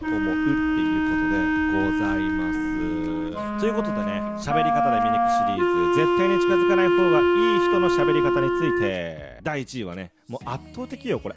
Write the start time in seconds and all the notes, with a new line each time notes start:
0.02 D#4
3.32 G#3
4.48 A#3
5.57 F4